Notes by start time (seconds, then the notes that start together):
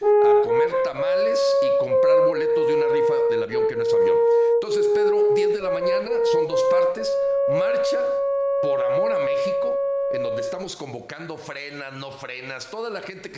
0.01 G#4
0.46 A#4
0.70 C5
0.95 C#5
1.88 C5
2.33 A#4
3.51 A4
3.73 A#4
4.64 G#4
5.60 C#5
5.80 C5
6.06 A#4
6.49 C5
6.96 C#5